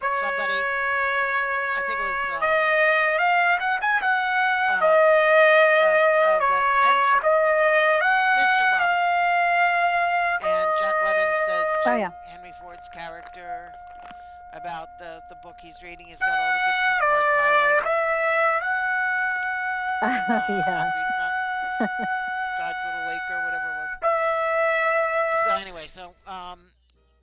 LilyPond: \new Staff \with { instrumentName = "trumpet" } { \time 4/4 \tempo 4 = 75 cis''2. dis''4 | f''8 fis''16 gis''16 fis''4 dis''2 | cis''4 dis''4 fis''4 f''4~ | f''4 dis''2 f''4~ |
f''1~ | f''16 fis''4 d''4 e''4 fis''8.~ | fis''1~ | fis''2 e''2 | }